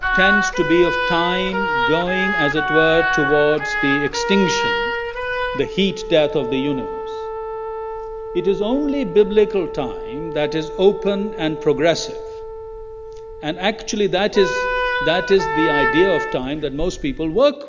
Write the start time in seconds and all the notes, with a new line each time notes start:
0.01 F#4
0.53 B4
1.52 A#4
2.06 G#4
2.55 F#4
3.59 G#4
4.12 A#4
5.14 B4
5.61 A4
14.33 B4
15.38 A4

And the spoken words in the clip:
tends to be of time going, as it were, towards the extinction, the heat death of the universe. It is only biblical time that is open and progressive. And actually, that is that is the idea of time that most people work